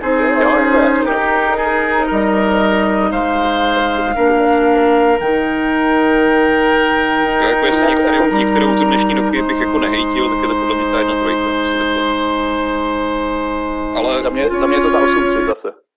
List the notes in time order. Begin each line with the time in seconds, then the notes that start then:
0.00 C4 D#4 G#4 C5
0.52 C#4
1.05 D#4 G4 A#4
1.57 G#4
2.06 G3 A#4 D#5
3.11 G#3 C5 F5
4.14 A#3 D4 A#4
5.19 D#3 D#4 G5
7.23 D#4
8.30 G3 A#5
9.29 C5 G#5
9.35 G#3
14.47 C#4 F4 C#5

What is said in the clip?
Jo, jo jako jasně no. Snapdragon versus Mediatek, jako myslím, že tam ty misky vach jsou tady úplně jasný, že jo. Jo, jako jestli hmm, jako, některou, jako... některou tu dnešní Nokia bych jako nehejtil, tak je to podle mě ta jedna trojka, asi takhle. Ale... Za mě, za mě je to ta 8.3 zase.